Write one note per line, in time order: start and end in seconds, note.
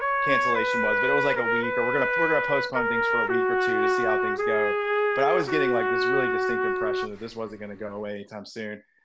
0.00 0.54 C#5
0.54 1.36 B4
1.36 1.62 A#4
1.62 2.71 B4
2.74 3.29 A#4
3.29 4.38 F#4
4.38 5.47 G#4
5.47 7.11 F#4